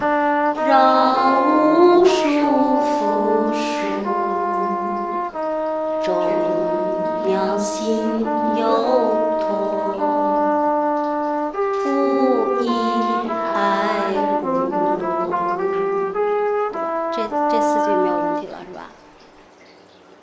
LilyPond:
\new Staff \with { instrumentName = "trombone" } { \time 4/4 \tempo 4 = 104 d'4 dis'4 f'4. dis'8 | d'2. f'4~ | f'4~ f'16 dis'2~ dis'8.~ | dis'2~ dis'16 d'4 dis'8.~ |
dis'4~ dis'16 d'2~ d'8. | g'2 f'4 e'4~ | e'8 d'8 c'8 d'8 e'8 f'8 g'4 | gis'4 e'4 d'2 | }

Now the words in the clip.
绕无数扶疏，众鸟心犹托，无依爱不，对吧？这这四句没有问题了，是吧？